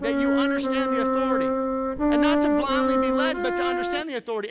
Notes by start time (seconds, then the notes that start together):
0.00 C#4
0.62 C4
1.97 D4
2.66 C4
3.32 F4